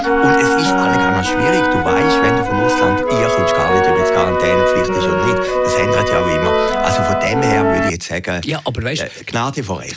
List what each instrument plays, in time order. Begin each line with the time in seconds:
0.00 bassoon A#3, clarinet C#4, oboe F#4, flute F#5
0.63 bassoon F#3, oboe A#4
1.22 bassoon B3, clarinet D#4, oboe B4
1.84 bassoon A#3, clarinet C#4, oboe C#5
2.44 bassoon B3, clarinet D#4, oboe B4
3.03 clarinet G#4, oboe C#5, flute E5
3.64 bassoon A#3, clarinet F#4, flute F#5
3.98 flute E5
4.25 bassoon B3, oboe B4, flute D#5
4.86 bassoon F#3, oboe A#4, flute C#5
5.46 bassoon B3, oboe B4, flute D#5
6.40 bassoon A3
6.67 bassoon G#3, clarinet B3, flute E5
7.29 bassoon A3, clarinet C#4, flute F#5
7.61 oboe A4, flute E5